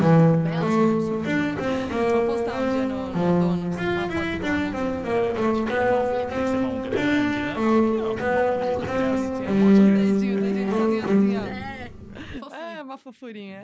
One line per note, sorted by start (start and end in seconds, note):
0.00 0.61 E3
0.61 1.24 A3
1.25 1.56 D4
1.58 1.90 C4
1.90 2.51 A#3
2.51 3.13 C4
3.13 3.77 F3
3.77 4.09 F4
4.09 4.40 E4
4.42 4.73 D4
4.73 5.04 C4
5.04 5.35 A#3
5.36 5.68 A3
5.69 6.29 B3
6.29 6.92 C4
6.96 7.55 D4
7.55 8.18 A3
8.19 8.82 B3
8.87 9.46 C4
9.46 10.71 G3
10.71 11.03 A3
11.05 11.37 G3